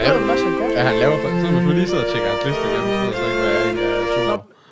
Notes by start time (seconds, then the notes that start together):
0.00 C4 E4 G4 C5
0.62 A3 A4
1.23 F3 F4
1.87 A#3 A#4 D5
2.48 A3 G4 D#5
2.81 G3
3.11 A3 F4 C5 F5
3.74 A#3 A#4 D5